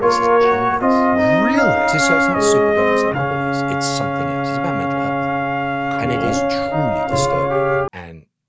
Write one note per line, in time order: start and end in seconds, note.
0.00 0.80 A#3
0.00 0.41 F4
0.00 0.78 A#4
0.00 0.79 C#5
0.41 0.80 F#4
0.78 1.56 C4
0.78 1.17 F4
0.78 7.07 G#4
0.78 1.57 D#5
1.17 1.96 D#4
1.56 2.35 C#4
1.56 2.34 F5
1.96 2.75 C#4
2.34 3.12 G#3
2.34 3.12 D#5
2.75 3.14 C4
3.12 6.27 C#3
3.12 6.70 C#4
3.12 7.87 F5
6.32 7.11 C#4
6.70 7.10 D#4
7.07 7.88 C#3
7.07 7.50 F4
7.07 7.86 C#5
7.50 7.88 G4